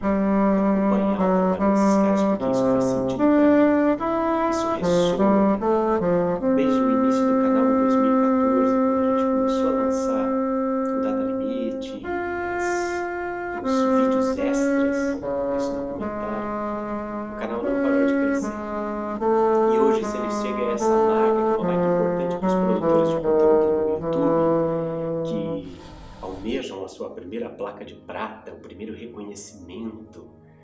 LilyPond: \new Staff \with { instrumentName = "bassoon" } { \time 4/4 \tempo 4 = 75 g4. fis8 g4 c4 | d'4 e'4 f8 g8 a8 f8 | c'1~ | c'2. f'4~ |
f'4 c'4 cis'4 cis4 | gis2 cis'4 gis4 | a4 gis4 a4 f4 | fis8 e8 dis4 e2 | }